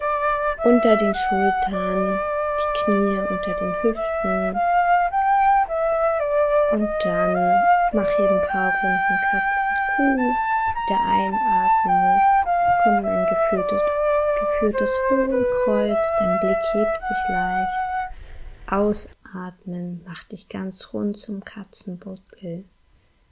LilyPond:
\new Staff \with { instrumentName = "flute" } { \time 4/4 \tempo 4 = 106 d''4 e''4 fis''4 d''4~ | d''2. e''4 | f''4 g''4 e''4 d''4 | dis''4 f''4 d''4 g''4~ |
g''2 a''4 ais''4 | a''4 g''4 f''4 e''4 | d''2 c''4 b'4 | e''2 fis''2 | }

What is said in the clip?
unter den Schultern, die Knie unter den Hüften und dann Mach hier ein paar Runden Katzen-Kuh. Mit der Einatmung kommt ein geführtes, geführtes Hohlkreuz. Dein Blick hebt sich leicht. Ausatmen, mach dich ganz rund zum Katzenbuckel.